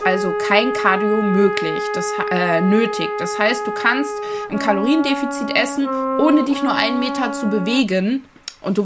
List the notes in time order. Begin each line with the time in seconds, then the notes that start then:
0.00 G#4
4.50 C#4
5.82 C4
6.52 C#4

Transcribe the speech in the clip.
also kein Cardio möglich, das äh, nötig. Das heißt, du kannst im Kaloriendefizit essen, ohne dich nur einen Meter zu bewegen. Und du